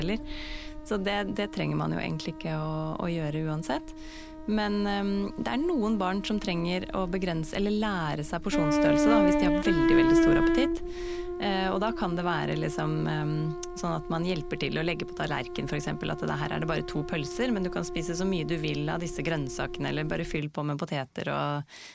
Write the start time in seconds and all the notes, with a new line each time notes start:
0.00 D#4
8.51 D4
9.64 E4
10.76 F4